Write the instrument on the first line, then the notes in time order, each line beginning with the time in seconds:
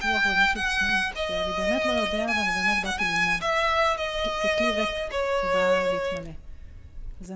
violin
0.00 G5
0.55 F#5
1.15 D#5
2.27 G#5
2.85 F#5
2.98 G#5
3.41 E5
3.97 D#5
5.11 C#5